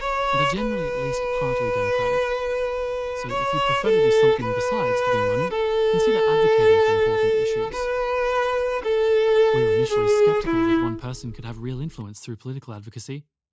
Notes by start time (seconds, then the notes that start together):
0.00 C#5
0.56 B4
3.29 C#5
3.84 A4
4.41 B4
5.50 A4
7.72 B4
8.83 A4
9.89 G#4
10.46 E4